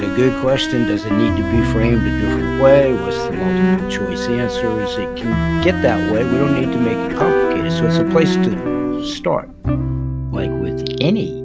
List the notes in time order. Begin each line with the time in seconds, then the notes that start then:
0.00 C#4
0.50 D#4
0.98 E4
1.92 D#4
2.39 E4
2.83 A#3
3.35 F#3
3.79 B3
5.24 E4
5.69 D#4
6.17 C#4
6.63 A#3
7.12 B3
7.60 E3
8.06 F#3
8.54 B2